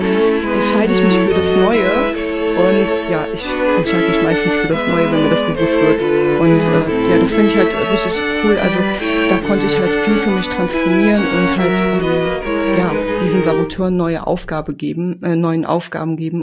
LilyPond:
<<
  \new Staff \with { instrumentName = "violin" } { \time 4/4 \tempo 4 = 140 a'4 b'4 cis''4 dis''4 | e''4 cis''2. | b'4 e''4 fis''4 e''4 | d''4 c''4 b'2 |
a'4 e''2 fis''4 | g''8 b''8 g''4 fis''2~ | fis''4 gis''4 fis''4 e''4 | dis''4 cis''4 b'4 ais'4 | }
  \new Staff \with { instrumentName = "violin" } { \time 4/4 e'2 a'2 | b'4 a'2. | fis'8 gis'8 a'2 b'4~ | b'4 a'2 gis'4 |
e'4 a'4 cis''4 d''4~ | d''4 cis''4 a'2 | b'2 cis''4 ais'4 | b'4 ais'4. gis'4 g'8 | }
  \new Staff \with { instrumentName = "viola" } { \time 4/4 cis'4 b4 fis'8 e'8 fis'4 | e'1 | d'4 e'4 d'4 b4~ | b4 e'4 f'4 e'8 d'8 |
c'4 e'4 a'2 | b'4 e'4 d'2~ | d'4 e'4 cis'4 fis'4~ | fis'4 e'4 dis'2 | }
  \new Staff \with { instrumentName = "cello" } { \time 4/4 a4 gis4 fis4 f,8 fis8 | gis4 a2. | b4 cis'4 d'4 gis4~ | gis4 a4 d4 e4 |
a,4 a2 d'4 | g4 a4 d4 d'8 cis'8 | b4 e'4 ais4 fis4 | b8 ais8 gis8 g8 gis8 gis,8 dis4 | }
>>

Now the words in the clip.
ähm, entscheide ich mich für das Neue? Und ja, ich entscheide mich meistens für das Neue, wenn mir das bewusst wird. Und ja, äh, ja das finde ich halt richtig cool. Also da konnte ich halt viel für mich transformieren und halt ähm, ja diesen Saboteuren neue Aufgabe geben, äh, neuen Aufgaben geben.